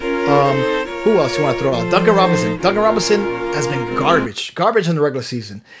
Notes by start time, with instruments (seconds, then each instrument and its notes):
0.00 viola C#4, cello C#4, violin F4 A#4
0.43 cello C4, viola D#4, violin A4 C5
0.84 cello A#3, viola F4, violin A#4 C#5
1.72 cello F3, violin A4 C5
2.15 viola D#4
2.57 cello A#2, viola C#4, violin F4 A#4
3.43 cello A#3
3.88 cello G#3, viola C4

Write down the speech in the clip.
Um, who else you want to throw out? Duncan Robinson. Duncan Robinson has been garbage, garbage in the regular season.